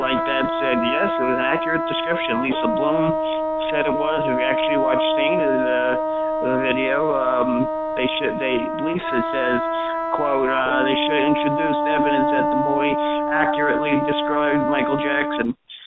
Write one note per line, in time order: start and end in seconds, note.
0.00 2.50 E4
2.52 8.98 D#4
8.98 10.65 E4
10.67 15.45 D4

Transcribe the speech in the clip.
like that said yes, it was an accurate description. Lisa Bloom said it was. We actually watched Staina's uh the video. Um they should they Lisa says quote uh they should have introduced evidence that the boy accurately described Michael Jackson.